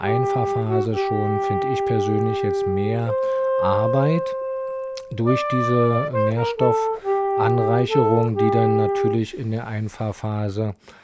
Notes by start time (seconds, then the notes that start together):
0.00 G4
0.64 F#4
0.90 G4
3.05 C5
5.24 D5
6.11 C5
6.35 A#4
6.55 A4
7.01 G4
7.86 A4
8.32 G4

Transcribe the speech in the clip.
Einfahrphase schon, finde ich persönlich, jetzt mehr Arbeit durch diese Nährstoffanreicherung, die dann natürlich in der Einfahrphase